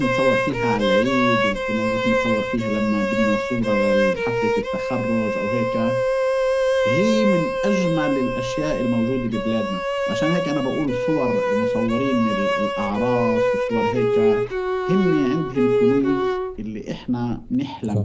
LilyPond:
\new Staff \with { instrumentName = "violin" } { \time 4/4 \tempo 4 = 116 c''4 ais'8 c''8 cis''4 c''4~ | c''4 cis''2 c''4 | ais'4 c''2.~ | c''1~ |
c''2 cis''2~ | cis''4 b'2 cis''4~ | cis''4 b'4. ais'8 gis'4 | fis'2 gis'4 fis'4 | }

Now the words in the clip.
نتصور فيها على العيد وكنا نروح نتصور فيها لما بدنا صورة لحفلة التخرج أو هيك. هي من أجمل الأشياء الموجودة ببلادنا. عشان هيك أنا بقول صور المصورين الأعراس وصور هيك هن عندهم كنوز اللي إحنا نحلم